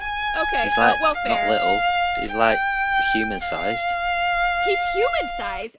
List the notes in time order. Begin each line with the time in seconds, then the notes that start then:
0.00 G#5
1.14 F5
2.28 G5
3.40 F5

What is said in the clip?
Okay. He's uh, like well, not little. He's like human sized. He's human size.